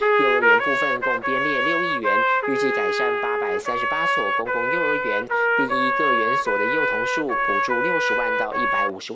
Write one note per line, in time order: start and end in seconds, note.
0.01 0.41 G#4
0.41 0.59 A#4
0.59 0.99 C#5
1.01 1.21 C5
1.22 2.03 C#5
2.03 2.42 C5
2.42 3.64 G#4
3.64 4.45 C#5
4.46 5.27 B4
5.29 5.68 A#4
5.68 6.45 C#5
6.45 7.26 B4
7.28 7.68 C#5
7.68 8.50 B4
8.52 8.90 C#5